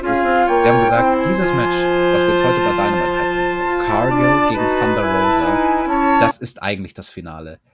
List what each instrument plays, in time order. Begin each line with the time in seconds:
0.00 bassoon C#4, clarinet F4, oboe G#4, flute F5
0.23 bassoon C4
0.46 bassoon A#3, oboe C#5, flute G5
0.91 bassoon C4, clarinet E4, oboe C5
1.18 flute G#5
1.37 bassoon F3, clarinet F4
2.27 flute A5
3.64 bassoon F4
3.86 bassoon E4
4.09 bassoon D4, oboe D5
4.53 bassoon D#4, clarinet F#4, oboe B4
4.97 clarinet E4, bassoon E4, flute G#5
5.22 flute A5
5.42 bassoon D#4, flute G#5
5.85 bassoon C#4, oboe C#5, flute A5